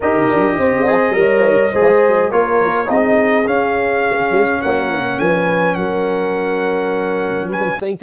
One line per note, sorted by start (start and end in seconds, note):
0.00 0.30 D#4
0.00 0.87 G4
0.00 0.56 A#4
0.00 2.31 D#5
0.30 0.58 D4
0.58 1.13 C4
0.58 1.16 C5
0.87 1.13 G#4
1.13 1.71 G3
1.13 1.71 A#4
1.13 1.72 C#5
1.72 2.31 G#3
1.72 2.31 G#4
1.72 2.29 C5
2.29 2.89 A#3
2.29 2.86 F4
2.29 2.87 A#4
2.29 2.89 C#5
2.86 3.46 C4
2.86 3.43 D#4
2.86 4.61 G#4
2.86 3.47 D#5
3.46 4.61 C#4
3.46 7.79 C#4
3.46 4.61 F5
4.61 5.20 A#3
4.61 5.19 A#4
4.61 5.19 F#5
5.19 5.76 F3
5.19 5.76 B4
5.19 5.74 G#5
5.74 7.78 F#3
5.74 7.48 A#4
5.74 7.47 F#5
7.48 7.77 B4
7.48 7.80 G#5